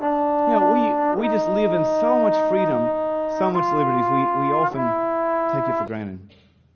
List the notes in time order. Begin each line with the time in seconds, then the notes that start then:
0.00 D4
1.18 D#4
3.53 F4
4.72 E4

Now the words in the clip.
you know, we, we just live in so much freedom, so much liberties, we, we often take it for granted.